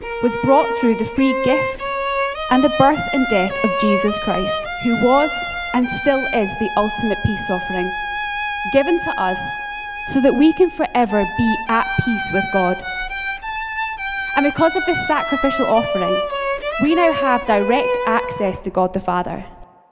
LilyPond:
\new Staff \with { instrumentName = "violin" } { \time 4/4 \tempo 4 = 103 ais'2 c''4 cis''4 | dis''4 f''4 cis''4 dis''4 | f''2 g''4 gis''4~ | gis''1~ |
gis''2. a''4 | g''2 fis''8 g''8 a''4 | g''4 fis''4 e''4 d''4 | cis''8 d''16 e''16 cis''4 b'2 | }